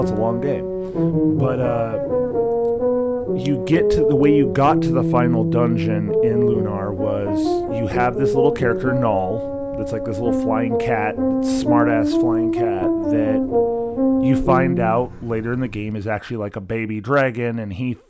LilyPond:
\new Staff \with { instrumentName = "tuba" } { \time 4/4 \tempo 4 = 129 fis2 e8 dis8 cis8 cis'8~ | cis'8 b8 ais4 b4 fis4 | gis8 a8 gis8 fis8 e2~ | e4 a8 gis8 fis4 cis'8 dis'8 |
f'8 cis'8 fis8 gis8 ais8 fis8 cis'4~ | cis'2 c'4 ais4 | c'4 d'4 e'4 f'8 e'8 | d'8 c'8 ais4 c'4 f4 | }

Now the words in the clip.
It's a long game. But uh, you get to the way you got to the final dungeon in Lunar was you have this little character, Nall, that's like this little flying cat, smart ass flying cat that you find out later in the game is actually like a baby dragon and he